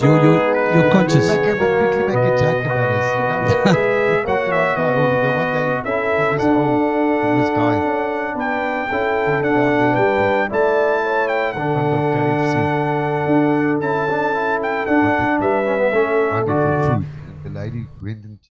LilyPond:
<<
  \new Staff \with { instrumentName = "trumpet" } { \time 4/4 \tempo 4 = 113 gis'4 b'4 cis''2 | dis''2. e''4 | fis''8 e''8 dis''2 e''4 | fis''2.~ fis''8. g''16~ |
g''4.~ g''16 fis''4 g''4 a''16~ | a''4~ a''16 g''8 fis''2~ fis''16~ | fis''2 a''4. g''8 | fis''4 e''2 d''4 | }
  \new Staff \with { instrumentName = "horn" } { \time 4/4 dis'2 gis'4 fis'4~ | fis'4 b'2. | cis''4 b'2 a'4~ | a'2.~ a'8. b'16~ |
b'8. a'2 b'4 d''16~ | d''8. cis''4 a'2~ a'16~ | a'1~ | a'4 b'4 a'2 | }
  \new Staff \with { instrumentName = "trombone" } { \time 4/4 b2. ais4 | b4 fis'2 gis'4 | fis'2. e'4 | d'1~ |
d'8. e'4 d'2 e'16~ | e'4.~ e'16 d'2~ d'16~ | d'2 e'8 d'8 e'4 | d'4. cis'16 b16 cis'4 fis'4 | }
  \new Staff \with { instrumentName = "tuba" } { \time 4/4 gis4. dis8 e8 cis8 fis4 | b,2 b8 ais8 gis4 | ais4 b2 cis'4 | d'2~ d'8. cis'4 b16~ |
b8. cis'4 d'4 g4 a16~ | a4.~ a16 d2~ d16~ | d4 d'4 cis'2 | d'4 g4 a4 d4 | }
>>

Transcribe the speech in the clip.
You're you're you're conscious. If I can quickly make a joke about us, you know, we caught the one guy, or the one day caught this old homeless guy falling down there at, um, in front of KFC. Wanted money for food, and the lady went and